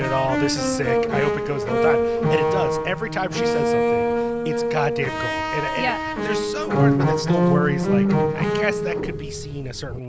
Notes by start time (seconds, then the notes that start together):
0.00 D#4
0.28 D4
0.56 C4
0.82 A#3
1.12 G#3
1.68 A#3
2.24 D#3
3.35 A#3
5.05 D#4
6.16 G#3
6.73 C#3
7.02 D#3
7.27 F3
7.83 G3
8.11 D#3
8.41 G#3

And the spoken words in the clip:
at all. This is sick. I hope it goes the whole time. And it does. Every time she says something, it's goddamn gold. And, and Yeah. there's some part of me that still worries, like, I guess that could be seen a certain